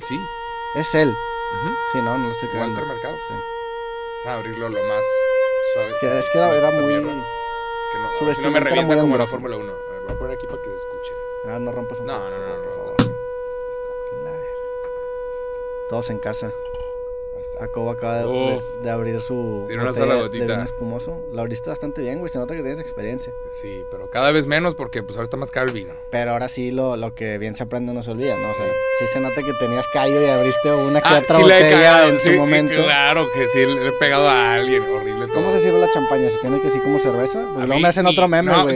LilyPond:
\new Staff \with { instrumentName = "violin" } { \time 4/4 \tempo 4 = 51 ais'1 | c''4 d''4 ais'2 | b'1~ | b'1~ |
b'1~ | b'1 | c''4 d''4. c''4. | b'4 g'4 a'4 g'4 | }